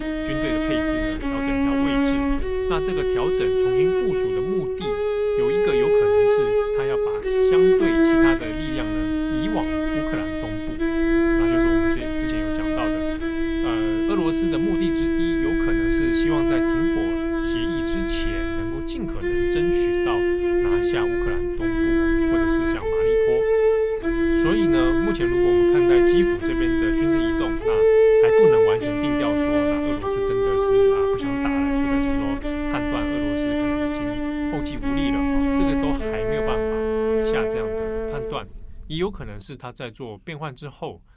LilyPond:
\new Staff \with { instrumentName = "viola" } { \time 4/4 \tempo 4 = 50 dis'4 cis'4 fis'2 | gis'2 fis'8 e'8 dis'4~ | dis'4 e'4 dis'4 e'4~ | e'1 |
f'2 e'4 a'4 | e'4 f'4 e'4 a'4 | d'4 g'4 cis'4 d'4~ | d'4 cis'4 a2 | }